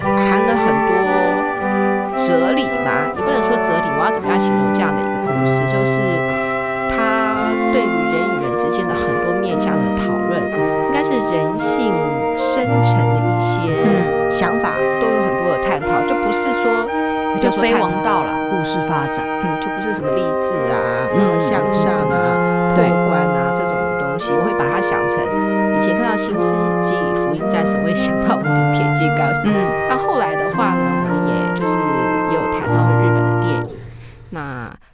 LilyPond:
<<
  \new Staff \with { instrumentName = "trumpet" } { \time 4/4 \tempo 4 = 57 d''2 e''4 d''4 | b'4 e''2 f''4 | d''4 dis''2 f''4~ | f''4 dis''2 f''4 |
g''2. dis''4~ | dis''4 f''2 d''4 | dis''4 d''4 dis''4 f''4 | dis''8 d''8 c''8 ais'8 c''4 ais'4 | }
  \new Staff \with { instrumentName = "saxophone" } { \time 4/4 b'8 a'8 g'2 a'4 | g'2. f'4~ | f'4 dis'8 f'8 g'4 gis'8 ais'16 c''16 | ais'8 f'8 g'4 c''4 ais'4~ |
ais'2. c''4~ | c''2. ais'4~ | ais'4 gis'4 ais'2~ | ais'2 a'4 f'4 | }
  \new Staff \with { instrumentName = "saxophone" } { \time 4/4 g'4 d'8 b8 c'8 b8 a4 | d'4 c'2. | ais2 dis'2 | d'4 ais4 g'4 f'4 |
dis'2. g'4 | gis'2. f'4 | dis'4 f'4 ais8 c'8 d'8 ais8 | g'4 c'8 d'8 dis'4 d'4 | }
  \new Staff \with { instrumentName = "double bass" } { \time 4/4 g8 a8 b8 g8 c'4 fis4 | g4 c4 c'4 a4 | ais8 gis8 g4 dis4 ais4 | ais,4 dis4 c'4 d'4 |
dis'4 dis4 dis'4 c'8 ais8 | gis8 g8 f2 ais8 gis8 | g4 f4 g4 d4 | dis4 f2 ais,4 | }
>>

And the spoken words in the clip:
含了很多。哲理嘛，也不能说哲理。我要怎么样形容这样的一个故事？就是他对于人与人之间的很多面向的讨论，应该是人性深层的一些想法，都有很多的探讨。就不是说就非王道啦，故事发展，嗯，就不是什么励志啊，然后向上啊、破关啊这种的东西。我会把它想成。以前看到《新世纪福音战士》，我也想到武林铁金刚。嗯，那后来的话呢，我们也就是也有谈到是日本的电影。那